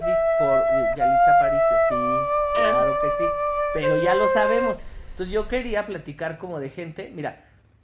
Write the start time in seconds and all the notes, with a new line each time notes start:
0.00 E5
0.98 F5
1.42 E5
1.90 D5
3.81 C5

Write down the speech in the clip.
sí, por eh, Yalitza Aparicio, sí, Ah. claro que sí. Pero ya lo sabemos. Entonces yo quería platicar como de gente, mira,